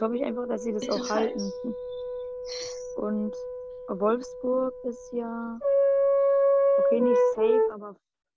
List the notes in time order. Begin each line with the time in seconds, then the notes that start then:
0.00 B4
5.61 C#5
6.99 B4
7.37 A4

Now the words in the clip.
hoffe ich einfach, dass sie das Bitte auch halten. Und Wolfsburg ist ja, okay, nicht safe, aber